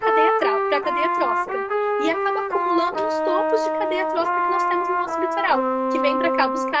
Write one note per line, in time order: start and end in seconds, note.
0.01 0.41 A4
0.41 0.83 G4
0.83 1.47 F4
1.49 1.69 G4
1.69 2.12 G#4
2.12 2.50 G4
2.50 2.93 F4
2.94 4.20 D#4
4.24 5.07 F4
5.07 5.49 E4
5.51 6.74 C4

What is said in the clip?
cadeia, cadeia trófica e acaba acumulando nos topos de cadeia trófica que nós temos no nosso litoral, que vem para cá buscar